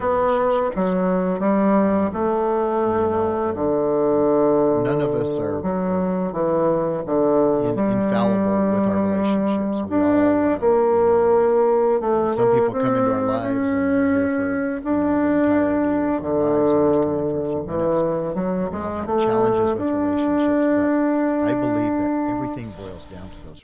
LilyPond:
\new Staff \with { instrumentName = "bassoon" } { \time 4/4 \tempo 4 = 85 b4 fis4 g4 a4~ | a4 d2. | fis4 e4 d4 g4~ | g2 d'4 ais4~ |
ais4 a8 ais8 c'4 cis'4~ | cis'4 d'2 d4~ | d4 e4 fis8 gis8 a4 | d'1 | }